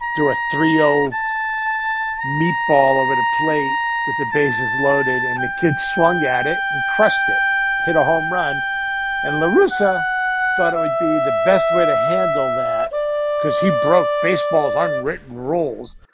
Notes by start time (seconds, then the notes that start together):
0.00 A#5
1.11 A5
2.17 A#5
4.31 A5
5.37 G5
9.69 F#5
10.73 E5
12.91 D5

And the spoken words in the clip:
threw a 3 0 meatball over the plate with the bases loaded, and the kid swung at it and crushed it, hit a home run. And La Russa thought it would be the best way to handle that because he broke baseball's unwritten rules,